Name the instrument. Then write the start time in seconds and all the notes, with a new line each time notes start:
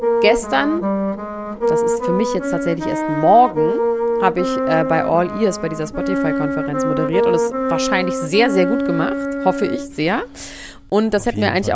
bassoon
0.00 A#3
0.41 G#3
0.80 G3
1.16 G#3
1.60 A#3
1.98 B3
2.37 C#4
2.79 D#4
3.54 A#3
4.36 C4
5.12 G#3
5.92 C#4
6.71 C4
7.11 A#3
7.50 C4
8.31 C#4